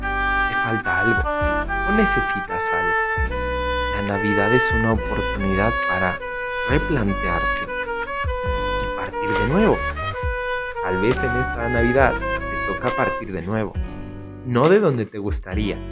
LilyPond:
\new Staff \with { instrumentName = "oboe" } { \time 4/4 \tempo 4 = 145 g'2 fis'4 d'4 | g'2 a'2 | b'2 a'2 | b'4 cis''2 b'4~ |
b'4 cis''4. b'8 ais'8 cis''8 | b'2 ais'4 b'8 cis''8 | dis''8 b'4. ais'4 fis'4 | gis'4 ais'8 c''8 cis''4 c''4 | }